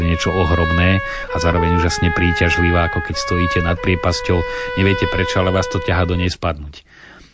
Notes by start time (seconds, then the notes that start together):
0.00 C#5
1.28 B4
1.54 A4
1.87 G#4
3.12 C#5
3.77 B4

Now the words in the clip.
je niečo ohromné a zároveň úžasne príťažlivá, ako keď stojíte nad priepasťou. Neviete prečo, ale vás to ťaha do nej spadnúť.